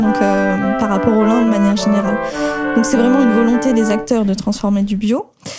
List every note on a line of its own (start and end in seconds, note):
0.00 0.59 B3
0.00 0.58 D4
0.00 1.18 G4
0.00 0.58 G5
0.60 0.88 C4
0.60 0.89 C4
0.60 1.75 E5
0.90 1.17 B3
0.90 1.16 D4
1.16 1.45 A3
1.16 1.74 E4
1.16 1.45 C5
1.45 1.74 G3
1.45 1.74 B4
1.74 2.04 F#3
1.74 2.33 A3
1.74 2.03 A4
1.74 2.02 D5
2.02 2.29 E3
2.02 2.32 G4
2.02 2.30 C5
2.29 2.87 D3
2.29 4.07 D4
2.29 2.90 F#4
2.29 2.59 D5
2.62 2.91 C5
2.90 3.49 G3
2.90 3.77 G4
2.90 3.49 B4
3.49 4.06 D3
3.49 4.07 A4
3.77 4.06 F#4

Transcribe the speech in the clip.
donc par rapport au lin de manière générale. Donc c'est vraiment une volonté des acteurs de transformer du bio.